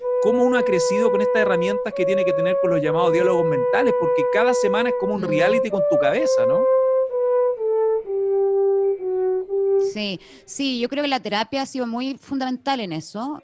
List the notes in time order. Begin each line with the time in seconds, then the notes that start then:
0.00 B4
1.89 C#5
2.84 B4
5.21 C5
5.70 D5
6.16 C5
7.10 B4
7.57 A4
8.05 G4
8.98 F#4
9.48 G4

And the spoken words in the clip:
cómo uno ha crecido con estas herramientas que tiene que tener con los llamados diálogos mentales, porque cada semana es como un mm. reality con tu cabeza, ¿no? Sí, sí, yo creo que la terapia ha sido muy fundamental en eso.